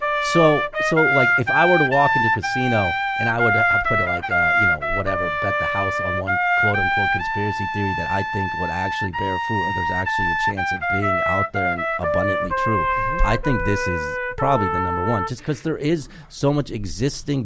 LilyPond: \new Staff \with { instrumentName = "trumpet" } { \time 4/4 \tempo 4 = 125 d''4. dis''8 f''4 g''4 | a''4 g''2 f''4 | e''8 f''16 g''16 f''4 e''8 d''4.~ | d''4 f''4 g''4 a''4~ |
a''2. ais''4~ | ais''4 a''4 g''8 f''8 e''4 | f''8 e''8 d''4 c''2 | b'2 a'2 | }